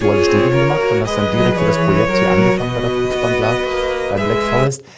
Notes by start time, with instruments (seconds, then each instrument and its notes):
0.00 cello C#4, viola F4, violin G#4 C#5
0.26 cello C4
0.51 cello A#3, violin A#4
0.78 viola F#4
1.04 cello G#3, viola G#4, violin B4 D#5
1.29 cello F#3
1.55 cello E3, violin C#5
2.06 cello F#3, viola F#4, violin A#4
2.57 cello B2, violin B4 D#5
3.14 cello B3
3.63 cello A#3
4.17 cello G#3, viola G#4, violin E5